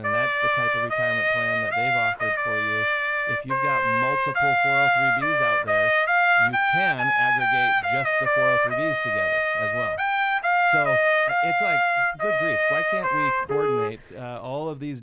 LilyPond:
\new Staff \with { instrumentName = "trumpet" } { \time 4/4 \tempo 4 = 138 d''2 dis''2 | f''4 dis''8 d''2~ d''8 | c''2 f''2 | d''4 dis''4 f''4 g''4 |
gis''4 g''4 f''8 dis''8 d''4 | dis''2. g''4 | f''4 dis''4 f''2 | dis''2 c''4 gis'4 | }